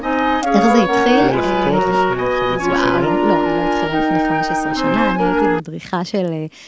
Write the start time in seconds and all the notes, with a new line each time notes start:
0.00 C4 D#4 D#5 G#5
0.41 C#4 G#4 C#5 F5
0.67 B3
0.85 A#3 C#4 F#5
1.08 D#4
1.29 G#3 F4 B4 G#5
1.71 F#3 F#4 A#4 A#5
2.15 B3 D#5 G#5
2.58 C#4 F4 C#5
2.80 B4
3.01 D4 A#4 A#5
3.44 G#5
3.88 D#4 G5
4.74 C4 C5 G#5
5.17 A#3 D4 A#4
5.42 G#4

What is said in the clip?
איך זה התחיל? כולל הפקות לפני 15 שנה? וואו, לא, היא לא התחילה לפני 15 אוקיי. שנה. אני הייתי מדריכה של אה,